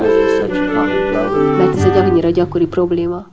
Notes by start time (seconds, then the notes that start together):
0.00 A3 E4 A4 C5
0.22 G3
0.45 F#3 D4 B4
0.68 A4
0.87 G3 B4
1.13 G4
1.31 D3 C4 A4
1.54 F#4
1.75 G2 B3 D4 G4